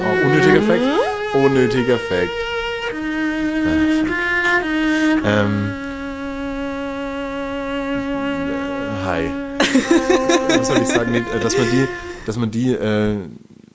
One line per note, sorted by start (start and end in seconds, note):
0.00 0.58 F#4
0.59 1.75 G#4
1.75 2.90 A#4
2.91 4.06 D#4
4.08 4.61 F4
4.61 5.19 D#4
5.19 9.81 C#4
9.83 10.98 C4
11.00 12.15 F4